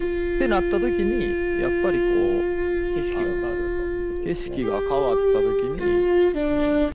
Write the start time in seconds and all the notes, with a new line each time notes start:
0.00 F4
4.62 G4
5.79 F4
6.34 D4